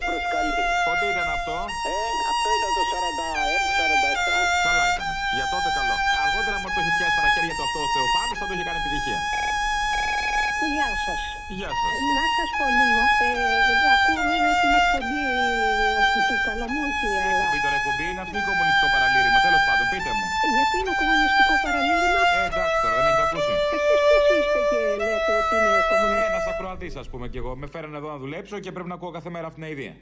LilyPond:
\new Staff \with { instrumentName = "violin" } { \time 4/4 \tempo 4 = 72 f''2 ais''2 | g''4 f''4 g''2 | gis''4 ais''4 gis''2~ | gis''2 ais''4 gis''4 |
g''4 f''4 g''2 | gis''2 g''2 | a''4 g''4 f''4 e''4 | d''2 e''2 | }